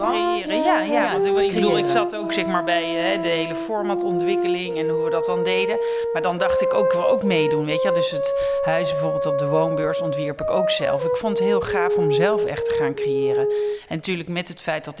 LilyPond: \new Staff \with { instrumentName = "horn" } { \time 4/4 \tempo 4 = 139 f'4 dis'4 d'8 g'4 f'8~ | f'4 e'2.~ | e'8. f'2 ais'4~ ais'16~ | ais'2~ ais'8. c''4~ c''16~ |
c''8. ais'4 c''4 cis''4~ cis''16~ | cis''1 | dis''4 cis''8 b'8 ais'4 gis'4~ | gis'4 ais'4 gis'2 | }